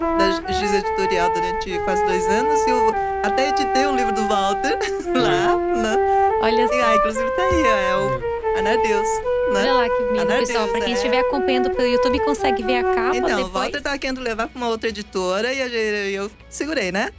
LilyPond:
\new Staff \with { instrumentName = "flute" } { \time 4/4 \tempo 4 = 143 e'4 fis'8 gis'8 a'2 | gis'4 a'2 g'4~ | g'1 | f'2 g'4 a'4 |
d''4 c''2~ c''8 ais'8 | a'2 b'2~ | b'4 ais'4 b'4 fis'4 | b'4 a'8 g'8 fis'2 | }